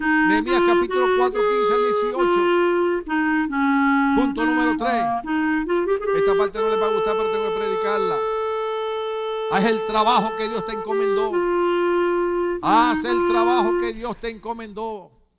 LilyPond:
\new Staff \with { instrumentName = "clarinet" } { \time 4/4 \tempo 4 = 138 dis'4 f'4 fis'4 gis'4~ | gis'4 f'2 dis'4 | cis'2 dis'4 ais4 | dis'4 f'8 g'16 gis'16 g'4 a'4~ |
a'1~ | a'1~ | a'4 g'4 f'2~ | f'4 dis'4 f'2 | }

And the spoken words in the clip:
Nehemías capítulo 4, 15 al 18. Punto número 3. Esta parte no les va a gustar, pero tengo que predicarla. Haz el trabajo que Dios te encomendó. Haz el trabajo que Dios te encomendó.